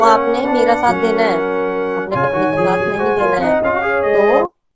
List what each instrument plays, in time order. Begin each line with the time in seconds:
0.00 tuba A#3, trombone C#4, horn C#5, trumpet F#5
0.41 tuba B3, trombone D4, horn B4
0.85 tuba F#3, trombone C#4, horn A#4
2.10 tuba C#3, trombone F4, horn C#5, trumpet G#5
2.32 tuba D#3, trombone F#4
2.56 tuba F3, trombone G#4
2.79 tuba F#3
2.97 tuba G#3, trombone F#4, horn C5
3.18 tuba A#3, trombone F4, horn C#5
3.37 tuba C4, trombone D#4, horn D#5, trumpet F#5
3.62 tuba C#4, trombone F4, trumpet F5
3.74 trombone F#4
3.81 trombone G#4, horn C#5
4.02 tuba G#3, trumpet D#5
4.25 horn C5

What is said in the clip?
आपने मेरा साथ देना है। अपने पत्नी का साथ नहीं देना है। तो